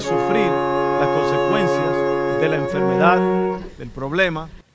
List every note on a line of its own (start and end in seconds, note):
0.00 2.69 C#3
0.00 2.71 F4
0.00 2.70 G#4
0.00 3.61 C#5
2.70 3.60 F#3
2.70 3.60 F#4
2.70 3.60 A#4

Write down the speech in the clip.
sufrir las consecuencias de la enfermedad, del problema.